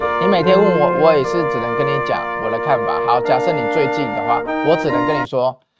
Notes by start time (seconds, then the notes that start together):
0.00 A#3 F4 A#4 D5
0.41 F3 A4 C5
0.80 C5
1.22 A#3 A#4 D5
3.23 D4 F5
4.44 D#4 G5
4.87 D4 F4 A#5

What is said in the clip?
你每天问我，我也是只能跟你讲我的看法。好，假设你最近的话，我只能跟你说，